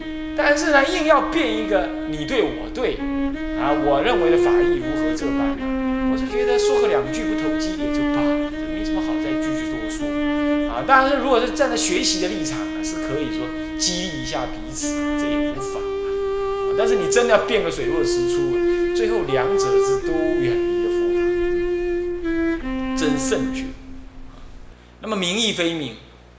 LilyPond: \new Staff \with { instrumentName = "viola" } { \time 4/4 \tempo 4 = 81 dis'1 | cis'8 dis'4 f'4 dis'8 cis'8 c'8~ | c'8 gis'4 dis'4 d'4 dis'8~ | dis'4. d'4 dis'4.~ |
dis'1 | d'4 g'2. | f'2 g'4 f'4~ | f'2 e'8 c'4. | }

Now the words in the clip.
但是呢，硬要变一个你对我对，啊，我认为的法义如何这般呢？我是觉得说个两句不投机也就罢了。这没什么好再继续多说，啊，当然是如果是站在学习的立场呢，是可以说激励一下彼此，这也无妨啊，啊，但是你真的要变个水落石出，最后两者是都远离了佛法，嗯，真圣绝，那么名亦非名，